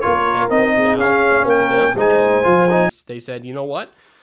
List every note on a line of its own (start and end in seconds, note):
0.00 0.50 A#3
0.00 0.50 F4
0.00 0.74 A#4
0.00 0.48 C#5
0.49 0.96 C4
0.49 0.98 D#4
0.49 0.98 D#5
0.76 1.46 G#4
0.96 1.44 C#4
0.96 1.95 C#4
0.96 1.48 F5
1.44 1.93 A#3
1.44 1.94 A#4
1.44 1.97 G5
1.95 2.43 G#3
1.95 2.44 D#4
1.95 2.89 C5
1.95 2.89 G#5
2.44 2.89 F3
2.44 2.68 F4
2.70 2.89 D#4